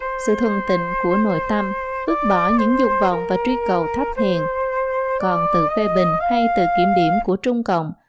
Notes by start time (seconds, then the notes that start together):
0.00 C5
2.06 D5
2.58 C5
3.11 A#4
4.16 C5
5.20 D5
5.68 D#5
6.20 F5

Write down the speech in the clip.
sự thuần tịnh của nội tâm, vứt bỏ những dục vọng và truy cầu thấp hèn. Còn tự phê bình hay tự kiểm điểm của Trung Cộng